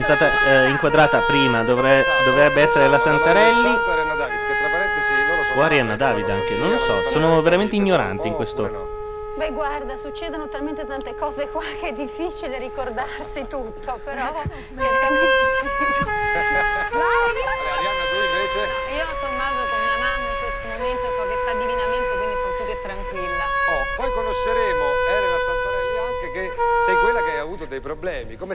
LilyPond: \new Staff \with { instrumentName = "oboe" } { \time 4/4 \tempo 4 = 70 gis'4 ais'4 c''4 ais'4~ | ais'4 gis'2 ais'4~ | ais'4 gis'2.~ | gis'1~ |
gis'4~ gis'16 c''4 cis''8 gis'4 ais'16~ | ais'16 c''2 cis''4.~ cis''16~ | cis''16 b'2~ b'8. cis''4 | b'2. ais'4 | }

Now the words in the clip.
è stata eh, inquadrata prima dovre- Esatto, dovrebbe essere la cominciamo Santarelli Santo e Arianna David, che tra parentesi loro sono o Arianna nate David anche, non lo so. Sono veramente ignoranti in questo. No? Beh, guarda, succedono talmente tante cose qua che è difficile ricordarsi tutto, però certamente sì. Lari? Vabbè, Arianna, tu invece? Io a Tommaso con mia mamma in questo momento so che sta divinamente, quindi sono più che tranquilla. Oh, poi conosceremo Elena Santarelli anche che sei quella che hai avuto dei problemi. Come